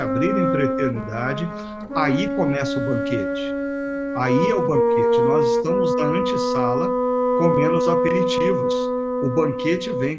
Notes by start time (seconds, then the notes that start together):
0.00 C4
0.93 G#3
1.88 C#4
4.22 B3
4.72 A#3
5.63 B3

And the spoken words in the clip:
abrirem para a eternidade, aí começa o banquete. Aí é o banquete. Nós estamos na antessala comendo os aperitivos. O banquete vem